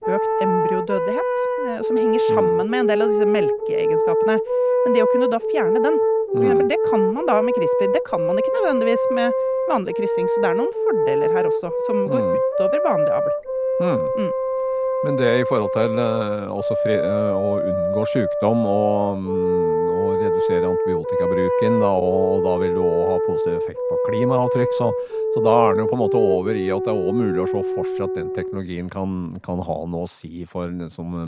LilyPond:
\new Staff \with { instrumentName = "horn" } { \time 4/4 \tempo 4 = 67 a'4 b'4 a'4 gis'4 | a'4 b'4 a'4 g'8 a'8 | b'4 c''2 ais'4 | a'4 b'8 c''8 d''4 c''4~ |
c''2~ c''8 d''4.~ | d''4. a'2 b'8~ | b'8 a'2 b'4. | a'4 g'8 fis'2~ fis'8 | }